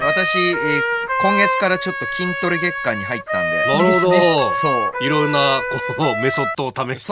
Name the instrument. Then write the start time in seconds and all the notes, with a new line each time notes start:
trumpet
0.00 D#5
0.53 A#4
1.08 C5
1.62 C#5
3.27 D#5
3.78 E5
4.10 D#5
4.38 C#5
4.93 B4
6.01 E5